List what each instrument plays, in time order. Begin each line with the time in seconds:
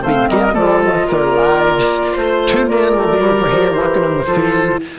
0.00 bassoon A3, clarinet C4, oboe C5, flute F5
0.28 bassoon G3, oboe A#4, flute D#5
0.53 bassoon F3, clarinet F4, oboe A4, flute D5
0.84 flute D#5
1.07 bassoon A#3, oboe A#4, flute D5
2.12 bassoon A3, oboe C5, flute C5
2.68 bassoon A#3, oboe A#4, flute D5
2.97 bassoon A3
3.19 bassoon G3, clarinet G4
3.49 bassoon F3
3.73 bassoon E3, flute C5
4.26 bassoon F3, clarinet F4, oboe A4